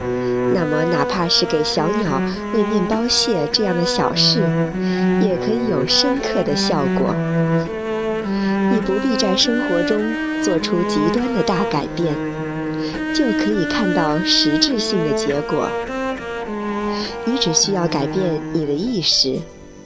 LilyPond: \new Staff \with { instrumentName = "cello" } { \time 4/4 \tempo 4 = 102 b,4 b4 ais4 gis8 fis8 | gis4 ais4 b4 e4 | fis4 b,4 b8 a8 g8 fis8 | e4 a4 g4 c'4 |
d'4 dis'4 gis4 ais4 | dis2 dis'4 d'4 | dis'4 a4 ais4 c'8 ais8 | gis4 ais4 dis2 | }